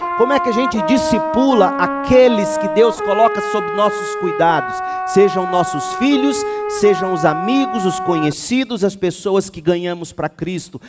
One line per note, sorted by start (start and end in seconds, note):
0.00 0.74 F4
0.74 1.48 D#4
1.48 2.22 C#4
2.22 2.96 D#4
2.98 4.46 G#4
4.46 6.10 F#4
6.10 6.83 G#4
6.83 8.31 F#4